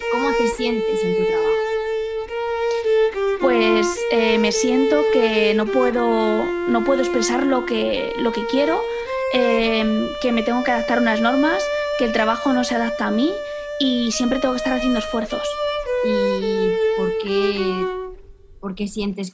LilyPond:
\new Staff \with { instrumentName = "violin" } { \time 4/4 \tempo 4 = 106 ais'4 a'2. | ais'4 a'8 g'8 f'4 ais'4 | a'2 g'8 f'4.~ | f'2 ais'2 |
c''4 d''2.~ | d''1~ | d''4 dis''2 d''4 | b'4 a'4. g'8 fis'4 | }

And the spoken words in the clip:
¿cómo te sientes en tu trabajo? Pues eh, me siento que no puedo, no puedo expresar lo que, lo que quiero, eh, que me tengo que adaptar a unas normas, que el trabajo no se adapta a mí y siempre tengo que estar haciendo esfuerzos. ¿Y por qué, por qué sientes